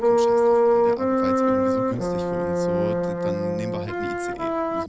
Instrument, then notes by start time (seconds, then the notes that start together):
bassoon
0.00 A#3
0.97 C4
1.99 F3
3.86 F4
4.37 E4